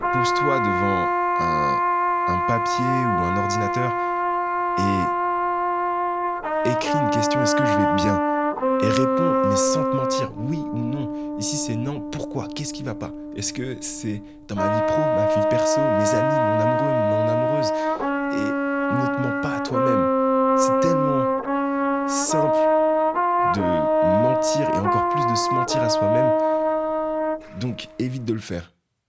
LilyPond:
\new Staff \with { instrumentName = "trombone" } { \time 4/4 \tempo 4 = 70 f'1~ | f'2.~ f'8 dis'8 | d'2 c'2 | d'1~ |
d'4 dis'2.~ | dis'4 cis'2 c'4~ | c'4 cis'4 dis'4 f'8 dis'8~ | dis'4 f'4 dis'2 | }